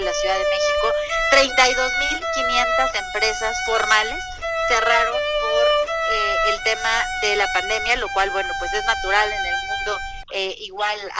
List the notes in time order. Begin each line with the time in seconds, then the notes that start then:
0.00 D5
1.08 E5
1.47 F#5
2.21 E5
2.92 F#5
4.41 E5
5.11 D5
5.86 E5
6.57 F#5
8.05 G5